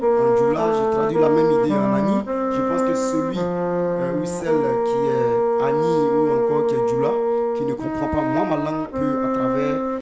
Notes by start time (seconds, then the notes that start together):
0.00 A#3
0.56 A3
1.13 A#3
1.68 G3
2.25 C4
3.33 F3
4.45 A#3
7.77 D#4
8.91 C4